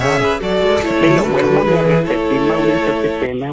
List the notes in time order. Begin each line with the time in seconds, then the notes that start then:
0.00 C#4 G#4 C#5 E5
0.23 B4
0.39 F#3 F#4 A4 D5
0.61 G#3
0.82 A3 E4 C#5
1.22 D3 F#4 B4
1.65 E3 E4 G#4
2.04 A3 A4 C#5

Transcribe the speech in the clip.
dar. Venga, vuélvame a repetir, Mauricio, qué pena,